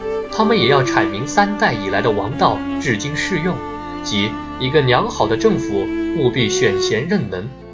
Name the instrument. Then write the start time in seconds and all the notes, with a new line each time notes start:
viola
0.00 A4
0.30 G4
0.56 F#4
0.84 E4
1.17 D4
2.31 C#4
2.85 D4
5.19 E4
6.36 F#4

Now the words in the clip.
他们也要阐明三代以来的王道至今适用，即一个良好的政府务必选贤任能。